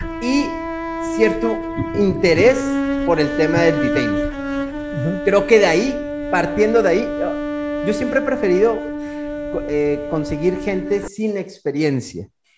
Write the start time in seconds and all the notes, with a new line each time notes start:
0.01 E4
2.36 C#4
3.14 D4
4.32 C#4
4.71 D4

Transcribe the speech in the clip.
y cierto interés por el tema del detailing. Creo que de ahí, partiendo de ahí, yo siempre he preferido eh, conseguir gente sin experiencia.